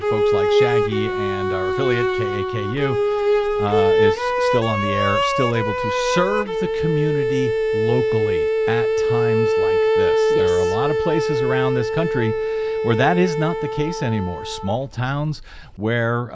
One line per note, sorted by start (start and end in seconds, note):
0.00 0.91 G#4
0.91 2.76 F#4
2.76 3.68 G#4
3.70 4.17 A4
4.17 4.61 B4
4.61 5.53 C#5
5.53 6.45 B4
6.46 14.77 A4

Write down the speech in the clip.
folks like Shaggy and our affiliate KAKU. Uh, is still on the air, still able to serve the community locally at times like this. There are a lot of places around this country where that is not the case anymore. Small towns where